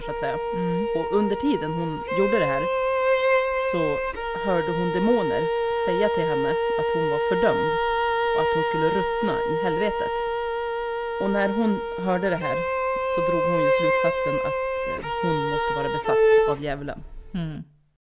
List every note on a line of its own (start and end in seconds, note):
0.00 2.07 A#4
2.07 4.14 C5
4.15 12.40 A#4
12.40 14.99 C5
15.02 16.03 A#4
16.03 16.55 A4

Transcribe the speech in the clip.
så att säga. Mm. Och under tiden hon gjorde det här så hörde hon demoner säga till henne att hon var fördömd och att hon skulle ruttna i helvetet. Och när hon hörde det här så drog hon ju slutsatsen att eh, hon måste vara besatt av djävulen. Mm.